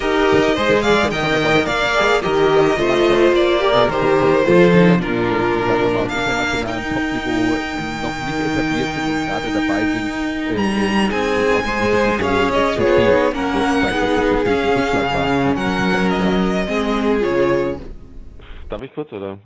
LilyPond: <<
  \new Staff \with { instrumentName = "violin" } { \time 4/4 \tempo 4 = 108 dis''4. f''8 g''4 f''4 | dis''2 d''4 c''4~ | c''4 ais'2 f''4 | g''1~ |
g''2. ais''4 | gis''2 f''8 dis''8 cis''4 | fis''2 f''2 | fis''4 dis''2 cis''4 | }
  \new Staff \with { instrumentName = "violin" } { \time 4/4 ais'4 c''8 d''8 dis''4 d''4 | ais'4 c''4. ais'4. | a'4 f'2 ais'4~ | ais'1~ |
ais'1 | gis'4 c''4 cis''4 gis'4 | ais'4 gis'2. | ais'2 gis'2 | }
  \new Staff \with { instrumentName = "viola" } { \time 4/4 g'4 gis'4 ais'4. gis'8 | g'4 f'4. g'16 gis'16 g'4 | f'8 dis'8 d'2. | dis'1~ |
dis'1~ | dis'4 gis'2 f'8 dis'8 | cis'4 dis'4 cis'2~ | cis'2 c'4 f'4 | }
  \new Staff \with { instrumentName = "cello" } { \time 4/4 dis'4 gis4 dis4 ais4 | dis4 a4 ais4 dis4 | f4 ais,2 ais4 | dis'2 dis2~ |
dis4 dis'2 g4 | c'4 gis4 cis'4 b4 | ais4 b4 cis'4 cis4 | fis2 gis4 cis4 | }
>>